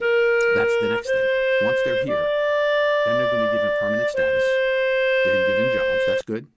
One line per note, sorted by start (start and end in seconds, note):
0.00 1.03 A#4
1.04 2.07 C5
2.07 4.14 D5
4.14 6.21 C5